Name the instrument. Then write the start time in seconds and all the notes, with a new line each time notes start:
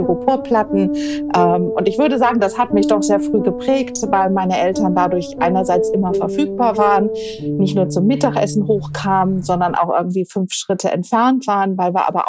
tuba
0.00 B3
0.34 C#4
0.67 D4
1.33 A3
2.69 D4
3.36 B3
4.03 C#4
4.73 D4
5.03 C#4
5.37 B3
5.71 A3
6.08 G3
6.73 A3
7.38 D3